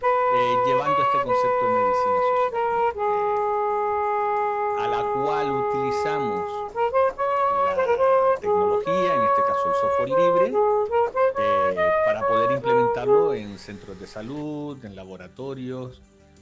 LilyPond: \new Staff \with { instrumentName = "saxophone" } { \time 4/4 \tempo 4 = 143 b'2 cis''4 b'4~ | b'2 ais'4 gis'4~ | gis'1~ | gis'1 |
ais'8 c''8 cis''4. c''16 ais'16 c''4 | gis'4 cis''2. | c''4 gis'4 ais'8 c''8 cis''4 | dis''4 cis''4 ais'4 gis'4 | }